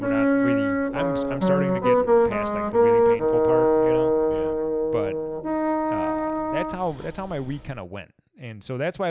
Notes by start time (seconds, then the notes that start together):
0.00 C#4
0.94 C#3
1.40 F#3
1.80 B3
2.06 A#3
2.28 G#3
2.72 A#3
3.18 D#3
5.42 D#4